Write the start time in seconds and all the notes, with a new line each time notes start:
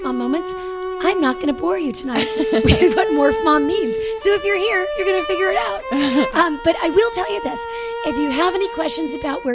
0.00 F#4
2.10 A4
4.21 D5
5.81 C5
6.32 A#4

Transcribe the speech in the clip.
Mom Moments. I'm not going to bore you tonight with what Morph Mom means. So if you're here, you're going to figure it out. Um, but I will tell you this. If you have any questions about where